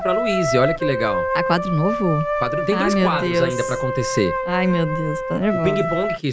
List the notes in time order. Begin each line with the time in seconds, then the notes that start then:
0.00 E5
0.80 C5
1.56 D5
3.10 C5
5.40 E5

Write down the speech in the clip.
pra Luiz, olha que legal. A quadro novo? Quadro, tem Ai, dois quadros Deus. ainda pra acontecer. Ai, meu Deus, tô O nervosa. ping-pong, que